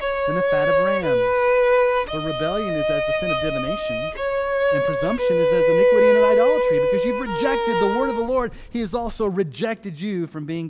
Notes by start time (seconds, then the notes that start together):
0.00 C#5
1.03 B4
2.07 D#5
4.16 C#5
5.18 B4
7.24 A#4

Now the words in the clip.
than the fat of rams. For rebellion is as the sin of divination, and presumption is as iniquity and an idolatry. Because you've rejected the word of the Lord, he has also rejected you from being